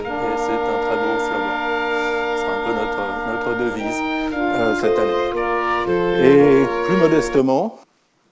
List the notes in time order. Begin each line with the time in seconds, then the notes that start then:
0.00 A#3 D4 A#4 F5
3.78 D#4 G5
4.31 D4 F4 F5
4.81 A3 C5 D#5
5.32 A#3 A#4 D5
5.86 F3 A4 C5
6.37 A#3 A#4 C#5